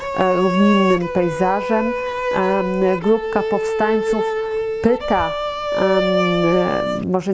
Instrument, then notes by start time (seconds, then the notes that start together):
violin
0.00 C#5
1.01 B4
3.01 A4
5.00 D5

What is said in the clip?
e, równinnym pejzażem. Grupka powstańców pyta może